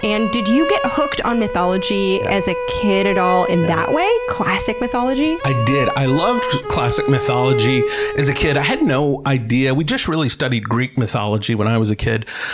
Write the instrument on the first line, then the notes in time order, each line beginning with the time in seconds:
violin
0.00 C#5
1.22 B4
5.39 C#5
6.04 B4
6.62 G#4